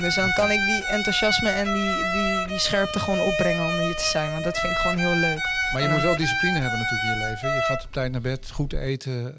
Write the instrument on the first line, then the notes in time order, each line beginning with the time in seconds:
violin
0.00 F#5
0.41 G5
0.81 F#5
1.64 E5
2.48 D#5
4.54 E5
4.97 G5
5.36 F#5
5.78 E5
6.20 G5
6.60 F#5
7.42 E5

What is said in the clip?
Dus dan kan ik die enthousiasme en die, die, die scherpte gewoon opbrengen om hier te zijn. Want dat vind ik gewoon heel leuk. Maar je moet wel discipline hebben natuurlijk in je leven. Je gaat op tijd naar bed, goed eten.